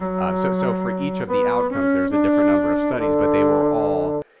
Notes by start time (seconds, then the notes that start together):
0.00 F#3
1.27 B3
1.70 C#4
2.10 D4
2.97 D3